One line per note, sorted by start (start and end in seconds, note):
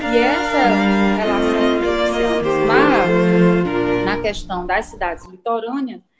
0.00 0.61 D4
0.00 1.22 D4
0.00 1.22 A#4
0.00 1.20 F5
0.63 1.19 G3
1.19 1.79 A3
1.19 1.82 C4
1.19 2.42 F4
1.19 1.81 D#5
1.82 2.72 A#3
1.82 2.41 A#3
1.82 2.12 D5
2.12 2.42 D#5
2.41 3.01 D#3
2.41 3.01 G4
2.41 3.64 C5
2.72 2.87 A3
2.89 3.04 G3
3.01 3.64 F3
3.01 3.64 A3
3.01 4.22 F4
3.64 4.24 A#2
3.64 4.24 D4
3.64 4.26 A#4